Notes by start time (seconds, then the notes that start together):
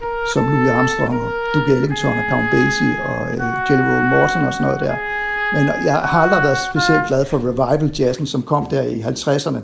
0.00 A#4
0.35 A4
1.11 A#4
1.89 G#4
3.37 F#4
4.87 G#4
6.00 F#4
6.74 F4